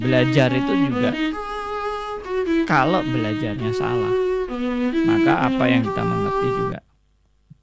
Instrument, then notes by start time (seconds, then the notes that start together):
viola
0.01 D#4
0.46 C#4
0.91 B3
1.12 D#4
1.32 G#4
2.24 F#4
2.45 E4
2.67 D#4
3.60 F#4
4.48 B3
4.93 E4
5.37 C4
5.84 G4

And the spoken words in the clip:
belajar itu juga kalau belajarnya salah, maka apa yang kita mengerti juga